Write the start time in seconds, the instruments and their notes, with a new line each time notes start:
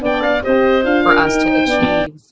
0.00 tuba B3, horn D4, clarinet D5, oboe G5
0.22 oboe F5
0.42 tuba C4, horn G4, clarinet C5, oboe D#5
0.82 tuba D4, horn F4, oboe F5
1.05 clarinet A#4
1.25 tuba D#4, horn D#4, oboe G5
1.47 clarinet C5
1.65 tuba B3, horn D4, clarinet D5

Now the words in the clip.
be critical for us to achieve